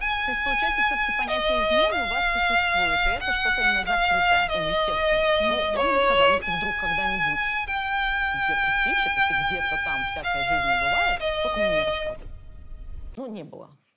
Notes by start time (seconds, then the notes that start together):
0.00 G#5
1.27 D#5
1.91 F5
3.20 F#5
3.86 F5
4.48 D#5
5.76 C#5
6.41 G#5
7.67 G5
10.23 F5
11.19 D#5